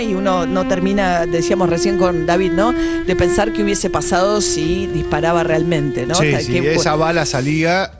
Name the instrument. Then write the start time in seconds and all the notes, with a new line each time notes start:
viola
0.00 C4
1.17 F4
2.29 E4
3.05 F4
3.42 E4
3.82 F4